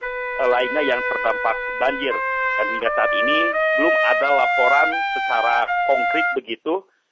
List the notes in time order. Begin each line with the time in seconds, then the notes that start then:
0.01 B4
2.10 C5
2.84 D5
3.53 D#5
4.23 F5
4.92 G5
5.67 F5